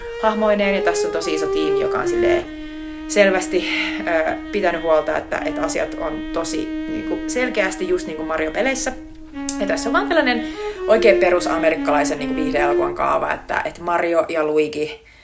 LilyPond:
\new Staff \with { instrumentName = "viola" } { \time 4/4 \tempo 4 = 148 ais'4. gis'4. g'4~ | g'4 f'4 dis'2~ | dis'1~ | dis'4~ dis'16 d'4 dis'4.~ dis'16~ |
dis'1~ | dis'2. cis'4~ | cis'4 dis'4 gis'8 fis'8 f'4 | dis'4 cis'4 c'4 f'4 | }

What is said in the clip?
hahmoineen ja tässä on tosi iso tiimi, joka on silleen selvästi äh, pitänyt huolta, että, että asiat on tosi niin kuin selkeästi just niin kuin Mario-peleissä. Ja tässä on vaan tällainen oikein perusamerikkalaisen niin viihdeelokuvan kaava, että, että Mario ja Luigi,